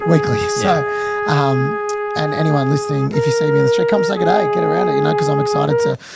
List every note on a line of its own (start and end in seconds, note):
0.00 3.10 G#4
3.12 4.15 A#4
4.15 5.68 G#4
5.68 5.94 A#4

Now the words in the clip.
weekly. So, Yeah. um, and anyone listening, if you see me in the street, come say good day, get around it, you know, because I'm excited to